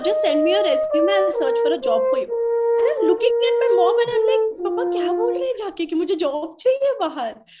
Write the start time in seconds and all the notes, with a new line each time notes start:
0.00 D#5
0.90 D5
1.33 A#4
1.81 C5
2.28 A#4
2.96 A4
3.18 A#4
4.10 A4
4.58 F4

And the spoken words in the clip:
Just send me your resume. I'll search for a job for you. And i'm looking at my mom and i'm like papa kya bol rahe jaake ki mujhe job chahiye bahar?